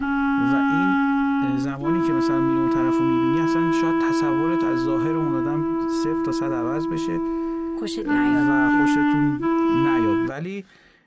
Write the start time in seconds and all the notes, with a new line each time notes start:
0.00 C#4
1.80 E4
8.05 D4
9.39 E4